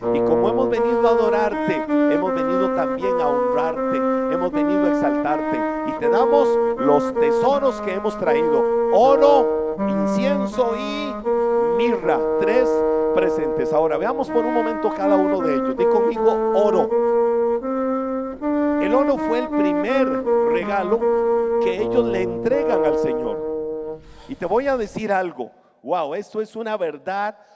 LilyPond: \new Staff \with { instrumentName = "bassoon" } { \time 4/4 \tempo 4 = 80 ais,4 ais4 dis'8 d'8 c'4 | b4 c'4 d'4 dis'4 | ais4 c'8 ais8 gis4 ais4 | dis4 g4 gis4 ais4 |
dis2. dis'4 | d'8 c'8 ais8 a4 ais4 c'8~ | c'8 d'4 dis'8 d'8 c'8 ais8 gis8 | ais4 ais,4 dis2 | }